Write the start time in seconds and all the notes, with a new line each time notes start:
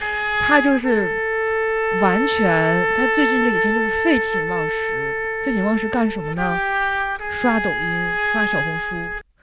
0.00 G#4
0.83 A4
6.36 G4
7.19 G#4